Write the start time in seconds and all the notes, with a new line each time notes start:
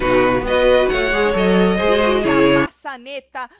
0.00 B2 D#4 F#4 B4
0.41 B3 B4 D#5
0.47 F#4
0.88 A3 C#5 F#5
1.11 G#3 G#4
1.33 F#3 A4 D#5
1.75 G#3 G#4 C5
2.03 F#4
2.22 C#3 E4 G#4 C#5